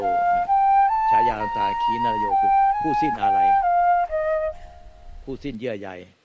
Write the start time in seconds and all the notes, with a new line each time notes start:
0.00 F5
0.46 G5
0.88 A5
1.38 A#5
2.29 G5
2.71 G#5
3.20 G5
3.61 F5
4.08 D#5